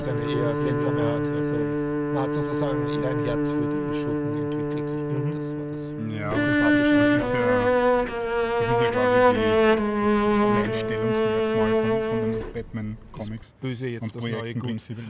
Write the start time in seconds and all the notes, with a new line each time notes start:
0.00 D3
6.34 D4
7.19 B3
8.08 A#3
8.93 B3
9.35 A3
9.77 G#3
10.66 A3